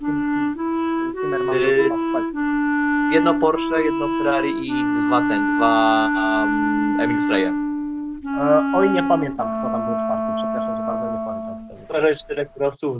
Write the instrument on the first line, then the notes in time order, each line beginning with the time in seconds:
clarinet
0.00 D4
0.55 E4
1.13 F#4
1.74 E4
2.32 D4
3.51 E4
4.65 D4
8.21 C#4
9.35 A3